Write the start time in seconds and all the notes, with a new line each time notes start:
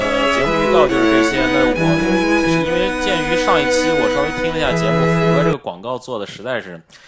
0.00 C#4 G#4 C#5 E5
0.45 G#3 B4
0.65 F#4
0.88 A3 E4 C#5 F#5
1.30 B3 D#4 B4
1.74 E3 E4 G#5
2.01 F#3
2.20 G#3
2.46 E3
2.64 B3 D#4 F#5
4.65 E3 G#4 E5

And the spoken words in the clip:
呃，节目预告就是这些。那我因为鉴于上一期我稍微听了一下节目，福哥这个广告做的实在是，